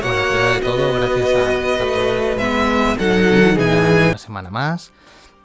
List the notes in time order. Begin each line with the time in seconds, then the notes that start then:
0.00 A#3 F#4 C#5 F#5
0.61 B3 B4 D#5
1.79 A3
2.37 G#3 B3 E5
2.98 F#3 D#4 A4 F#5
3.55 E3 G#4 G#5